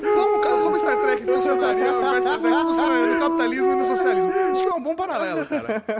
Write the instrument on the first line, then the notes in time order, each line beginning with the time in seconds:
saxophone
0.00 G#4
1.21 F#4
2.36 E4
3.54 F#4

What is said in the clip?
Como, como Star Trek funcionaria, o universo Star Trek funcionaria no capitalismo e no socialismo? Acho que é um bom paralelo, cara.